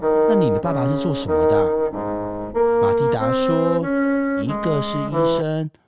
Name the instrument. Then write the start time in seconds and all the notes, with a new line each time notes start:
bassoon
0.00 D#3
0.62 C#3
1.26 D#3
1.91 G#2
2.53 A#3
3.18 C4
3.81 C#4
4.48 G#3
5.11 E3